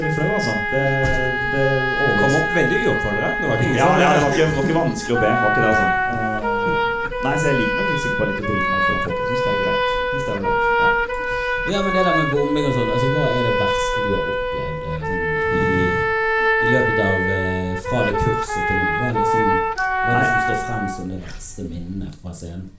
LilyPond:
\new Staff \with { instrumentName = "oboe" } { \time 4/4 \tempo 4 = 91 gis'1~ | gis'2.~ gis'8. fis'16~ | fis'4.~ fis'16 ais'4 b'4~ b'16~ | b'8. cis''4 b'2 ais'16~ |
ais'8. b'4 cis''4 b'4~ b'16~ | b'2~ b'8. a'4~ a'16~ | a'2. b'8 a'8 | gis'4 a'4 fis'2 | }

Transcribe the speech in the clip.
veldig flau. Altså. Det, det det kom opp veldig uoppfordra. Det var ikke Ja, ja, det var ikke, var ikke vanskelig å be. Det var ikke det, altså. Eh, nei, så jeg liker nok litt sikkert bare litt å drite meg ut foran folk. Jeg syns det er greit. Jeg synes det er ålreit. Ja. Ja, men det der med bombing og sånn, altså hva er det verste du har opplevd eh, sånn i, i løpet av Fra det kurset til nå? Hva liksom hva er det Nei. som står frem som det verste minnet fra scenen?